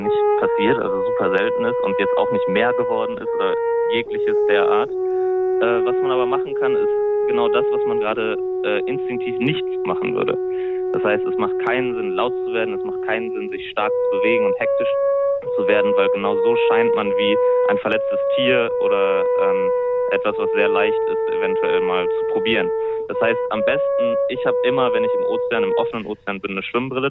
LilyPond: \new Staff \with { instrumentName = "horn" } { \time 4/4 \tempo 4 = 74 gis'8 ais'8 b'2. | ais'4 gis'4 fis'2 | gis'2 fis'2~ | fis'1~ |
fis'4 b'4 cis''4 b'4 | ais'4 b'4 cis''4 b'4~ | b'4 a'2.~ | a'8 b'8 cis''4 b'4. ais'8 | }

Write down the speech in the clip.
nicht passiert, also super selten ist und jetzt auch nicht mehr geworden ist oder jegliches derart. Äh, was man aber machen kann, ist genau das, was man gerade äh, instinktiv nicht machen würde. Das heißt, es macht keinen Sinn, laut zu werden, es macht keinen Sinn, sich stark zu bewegen und hektisch zu werden, weil genau so scheint man wie ein verletztes Tier oder ähm, etwas, was sehr leicht ist, eventuell mal zu probieren. Das heißt, am besten, ich habe immer, wenn ich im Ozean, im offenen Ozean bin, eine Schwimmbrille